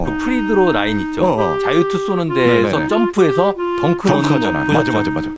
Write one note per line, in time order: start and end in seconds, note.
0.02 1.35 D#4
1.35 2.24 G4
2.26 2.70 F4
2.70 2.89 D#4
2.89 3.11 F4
3.15 3.55 G4
3.55 4.00 F4
4.04 5.36 D#4